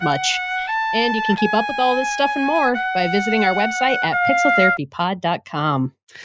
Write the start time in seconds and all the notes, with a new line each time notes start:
0.00 F#5
0.67 A5
1.36 G#5
2.74 F#5
4.11 F5